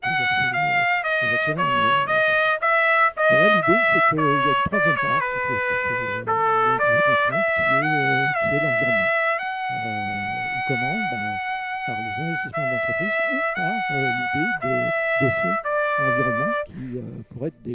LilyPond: \new Staff \with { instrumentName = "trumpet" } { \time 4/4 \tempo 4 = 115 fis''4 f''4 dis''4 cis''4 | dis''4 e''4 dis''4 e''4 | cis''4 d''8 cis''8 b'2 | a'4 d''4 e''4 fis''4 |
e''2 fis''2~ | fis''1 | e''2 fis''2 | e''2 d''2 | }